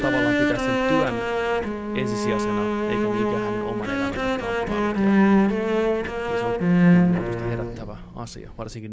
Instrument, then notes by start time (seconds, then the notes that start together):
cello
0.00 D4
0.55 C4
1.07 A#3
1.64 G#3
3.85 C#4
4.16 C4
4.39 A#3
4.67 G#3
4.95 G3
5.49 A3
6.06 A#3
6.59 F3
7.19 A#2